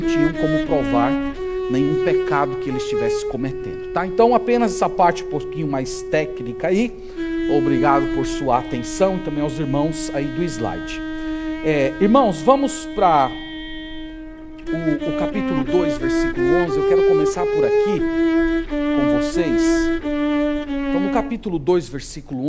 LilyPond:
\new Staff \with { instrumentName = "viola" } { \time 4/4 \tempo 4 = 90 e'8 dis'8 cis'4 fis'2 | gis'4 fis'2.~ | fis'2~ fis'8. e'4~ e'16~ | e'8. dis'2.~ dis'16~ |
dis'1~ | dis'2 e'8 d'8 c'8 d'8 | e'8 f'8 g'4 gis'4 e'4 | d'4 e'4 d'4 cis'4 | }